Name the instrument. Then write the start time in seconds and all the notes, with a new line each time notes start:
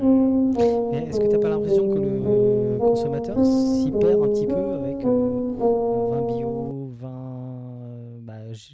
tuba
0.00 C4
0.55 A#3
1.11 G#3
1.67 G3
2.24 G#3
2.79 A#3
3.35 C4
3.92 G#3
4.47 C#4
5.03 B3
5.60 A#3